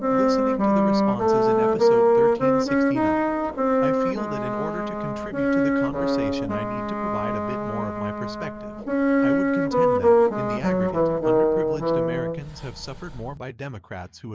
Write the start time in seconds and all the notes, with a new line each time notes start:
0.00 C4
0.57 G3
1.18 A3
1.78 A#3
2.39 C4
2.65 C#4
2.93 D#4
3.56 C4
4.14 G#3
5.31 C#4
5.92 C#3
6.48 G#3
8.85 C#4
9.70 B3
10.01 A#3
10.29 G#3
10.63 F#3
10.92 E3
11.20 D#3
11.78 E3